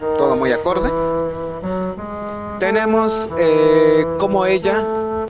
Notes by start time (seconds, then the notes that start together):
0.00 D#3
0.68 E3
1.61 F#3
1.96 G#3
2.61 A3
3.28 E3
4.61 A3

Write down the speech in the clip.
todo muy acorde. Tenemos eh, como ella